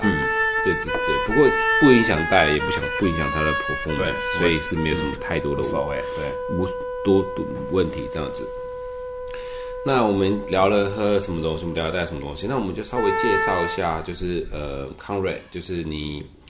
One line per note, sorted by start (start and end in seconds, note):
0.01 0.86 A4
0.86 1.29 B4
1.29 2.14 A4
2.14 2.58 G#4
2.59 2.80 A#4
2.81 3.02 B4
3.02 3.87 C#5
3.87 4.74 B4
4.75 5.17 A#4
5.17 12.94 B4
12.95 13.81 A4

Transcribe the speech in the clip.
嗯。对对对，不过不影响戴，也不想不影响它的 performance，所以是没有什么太多的所谓，对，无 多多问题这样子。那我们聊了喝什么东西，我们聊了带什么东西，那我们就稍微介绍一下，就是呃，Conrad，就是你